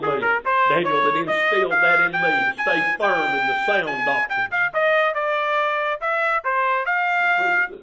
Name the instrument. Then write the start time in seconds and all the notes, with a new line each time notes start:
trumpet
0.02 G#4
0.21 A#4
0.45 C5
0.83 C#5
1.26 D#5
1.69 F5
2.12 G5
2.57 G#5
3.01 G5
3.86 G#5
4.29 G5
4.51 F5
4.73 D#5
5.14 D5
6.00 E5
6.44 C5
6.85 F5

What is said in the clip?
me Daniel that instilled that in me to stay firm in the sound doctrines and to preach the